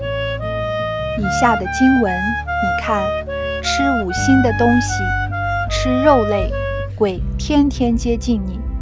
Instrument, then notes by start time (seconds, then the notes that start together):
clarinet
0.00 C#5
0.39 D#5
1.21 F5
1.63 G5
2.03 G#5
2.45 F5
2.82 D#5
3.26 C#5
3.63 F5
4.08 F#5
4.47 G#5
4.88 F#5
5.30 F5
5.67 D#5
6.49 C#5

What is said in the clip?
以下的经文，你看，吃五辛的东西，吃肉类，鬼天天接近你，